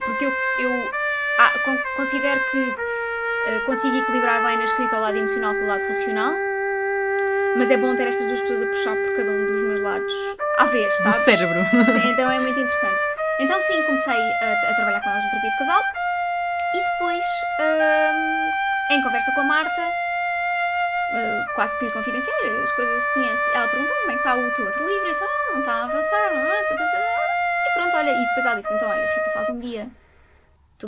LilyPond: \new Staff \with { instrumentName = "trumpet" } { \time 4/4 \tempo 4 = 65 c''4 d''4 c''4 ais'4 | a'4. g'2~ g'8~ | g'2.~ g'16 d''8.~ | d''16 e''4 d''4 dis''4 f''8.~ |
f''16 g''4 f''2 g''8.~ | g''4~ g''16 f''2 d''8.~ | d''1 | dis''4 f''2 dis''4 | }